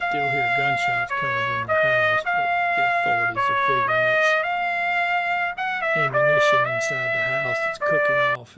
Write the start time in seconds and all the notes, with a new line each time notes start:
0.00 F5
1.09 C#5
1.68 D#5
2.25 F5
3.35 C#5
3.88 D#5
4.43 F5
5.57 F#5
5.81 E5
6.13 D5
6.65 E5
7.80 D5